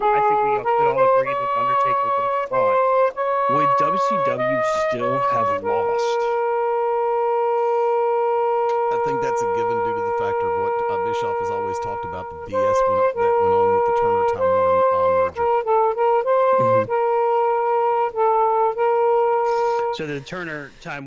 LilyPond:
\new Staff \with { instrumentName = "saxophone" } { \time 4/4 \tempo 4 = 96 gis'4 ais'8 c''8 cis''2 | c''4 cis''2 dis''4 | cis''4 ais'2.~ | ais'1~ |
ais'1 | c''4 ais'2 c''4~ | c''8 ais'8 a'8 ais'8 c''4 ais'4~ | ais'4 a'4 ais'2 | }